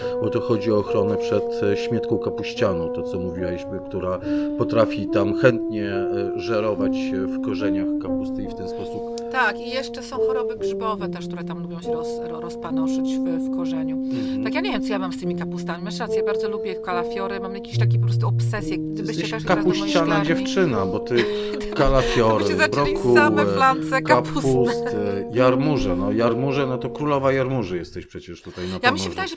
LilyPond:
\new Staff \with { instrumentName = "tuba" } { \time 4/4 \tempo 4 = 71 b4 ais2 b4 | cis'4 d'4 e'4 f'4 | c'4 d'8 c'8 ais2 | a8 g8 f4 ais4 c'4~ |
c'2 f4 a4 | ais4 ais,4 dis4 dis'8 d'8 | c'8 ais8 gis4 ais8 gis8 g8 f8 | dis4 ais4 c'4 ais4 | }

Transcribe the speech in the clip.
bo to chodzi o ochronę przed śmietką kapuścianą, to co mówiłaś, która potrafi tam chętnie e, żerować w korzeniach kapusty i w ten sposób. Tak, i jeszcze są choroby grzybowe też, które tam lubią się roz, rozpanoszyć w, w korzeniu. Mhm. Tak, ja nie wiem, co ja mam z tymi kapustami. Masz rację, bardzo lubię kalafiory, mam jakieś takie po prostu obsesje. Gdybyście też kapuściana dziewczyna, bo ty kalafiory, broku same flance kapust, jarmuże. No jarmuże, no to królowa jarmuży jesteś przecież tutaj na Ja mi się wydaje, że